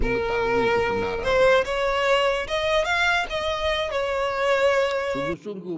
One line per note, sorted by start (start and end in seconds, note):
0.01 1.23 A#4
1.23 1.64 C5
1.65 2.47 C#5
2.47 2.85 D#5
2.85 3.26 F5
3.29 3.91 D#5
3.91 5.33 C#5